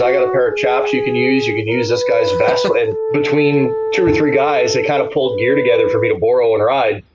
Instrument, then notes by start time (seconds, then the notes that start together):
horn
0.00 F#4
0.47 G#4
1.67 A#4
1.88 B4
2.84 A4
5.22 B4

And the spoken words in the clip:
I got a pair of chaps you can use. You can use this guy's vest." and between two or three guys, they kind of pulled gear together for me to borrow and ride.